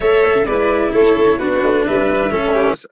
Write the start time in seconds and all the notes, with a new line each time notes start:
0.00 A3 A4 C#5 E5
0.45 G#3 E4 B4 D5
0.93 A3 A4 C#5
1.38 B3 D4 F#4 B4
1.62 A3
1.85 G3 B4 E5
2.30 A3 C#4 A4
2.53 G4